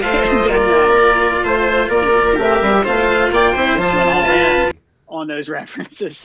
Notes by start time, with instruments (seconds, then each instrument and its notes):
0.00 bassoon A3, cello F4, viola C5, oboe F5
0.26 oboe D#5
0.48 bassoon A#3, oboe D5
0.54 viola A#4
1.44 bassoon A3, viola C5, oboe C5
1.88 bassoon A#3, viola A#4, oboe D5
2.35 bassoon A3, cello G4
2.42 oboe E5
2.61 bassoon G3
2.83 bassoon A3, cello F4, viola C5, oboe F5
3.30 bassoon A#3, viola D5, oboe G5
3.51 bassoon C4, cello E4, viola C5
3.77 bassoon F3, cello F4, oboe A5
4.24 bassoon F4, viola B4